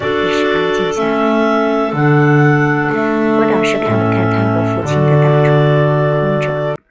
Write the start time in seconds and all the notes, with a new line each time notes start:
0.00 D4 F#4 A4 D5
0.96 A3 C#4 E5
1.92 D3 D4 F#5
2.91 A3 E5
3.86 A2 C#4
4.83 D3 F#4 D5